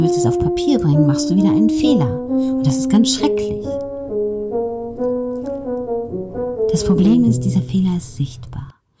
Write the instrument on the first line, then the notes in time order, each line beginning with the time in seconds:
tuba
0.00 F4
0.92 D4
1.36 D#4
1.83 B3
2.28 C4
3.18 G#3
3.64 C#4
4.08 G#3
4.51 A#3
4.98 B3
5.43 C#4
5.65 B3
5.86 A#3
6.11 F#3
6.34 B3
6.56 A3
6.78 G#3
7.00 E3
7.25 B2